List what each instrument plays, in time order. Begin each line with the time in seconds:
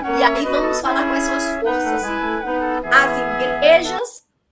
0.00 clarinet C#4, oboe C#5, flute F#5
0.06 bassoon A#3
0.23 flute E5
0.42 bassoon B3, clarinet F#4, oboe B4, flute D#5
0.61 oboe A4
0.80 bassoon C#4, clarinet E4, oboe G#4, flute E5
1.62 bassoon B3, clarinet D#4, oboe B4, flute F#5
1.84 bassoon A3
2.01 bassoon G#3, clarinet E4, flute G#5
2.20 bassoon A3
2.41 bassoon B3, clarinet D#4, flute F#5
2.60 oboe A4
2.82 bassoon E3, clarinet B3, oboe G#4, flute E5
3.83 oboe A4, flute F#5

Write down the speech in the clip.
e aí vamos falar quais são as forças, as igrejas